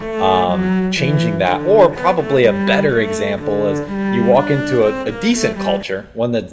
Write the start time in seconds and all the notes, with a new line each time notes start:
0.00 A3
0.47 F#3
0.96 E3
1.45 D3
1.95 B3
2.20 A3
2.42 G3
2.89 A3
3.39 D3
3.87 G3
4.35 D4
4.83 C4
5.09 A#3
5.35 A3
5.55 G3